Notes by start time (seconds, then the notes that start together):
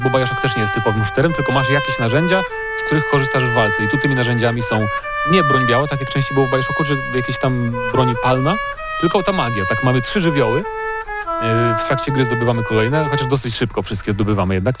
0.00 G4
1.28 C5
2.07 B4
2.49 A4
4.58 B4
4.79 C#5
5.02 D5
5.84 C#5
7.72 B4
7.93 A4
8.14 B4
8.33 C#5
8.76 D#5
9.16 C#5
10.21 B4
10.62 A4
11.06 G#4
11.24 E4
12.07 A4
12.53 B4
12.91 A4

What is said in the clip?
Bo Bioshock też nie jest typowym shooterem, tylko masz jakieś narzędzia, z których korzystasz w walce i tu tymi narzędziami są nie broń biała, tak jak częściej było w Bioshocku, czy jakieś tam broń palna, tylko ta magia, tak? Mamy trzy żywioły, yy, w trakcie gry zdobywamy kolejne, chociaż dosyć szybko wszystkie zdobywamy jednak,